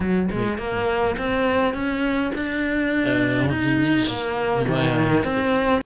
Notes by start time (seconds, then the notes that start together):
0.00 F#3
0.31 G#3
0.57 A#3
1.18 C4
1.73 C#4
2.35 D4
3.49 D#4
4.06 A#3
4.68 D#3
5.24 C4